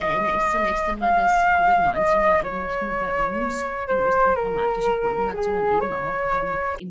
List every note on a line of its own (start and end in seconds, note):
0.00 0.97 D#5
1.00 1.94 F5
1.94 2.42 D#5
2.43 3.88 C#5
3.88 4.35 C5
4.35 5.32 A#4
5.33 5.80 G#4
5.80 6.77 C#5